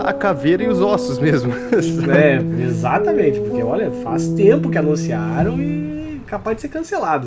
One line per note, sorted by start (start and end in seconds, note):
0.00 0.58 C#4
0.59 1.75 B3
1.75 2.91 E3
2.92 3.50 G#3
3.50 4.07 B3
4.07 5.82 E3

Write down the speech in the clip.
a caveira e os ossos mesmo. É, exatamente, porque olha, faz tempo que anunciaram e capaz de ser cancelado.